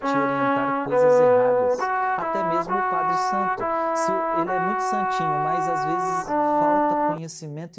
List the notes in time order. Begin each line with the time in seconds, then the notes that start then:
0.02 C#4
0.89 B3
1.80 F#4
2.20 E4
2.69 F#4
3.60 E4
4.47 F#4
6.27 D4